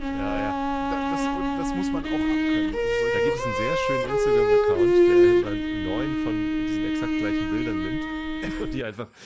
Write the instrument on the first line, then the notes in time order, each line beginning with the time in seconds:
viola
0.00 C#4
2.04 D#4
2.73 A#4
3.38 C5
4.08 G#4
4.75 F4
5.44 D#4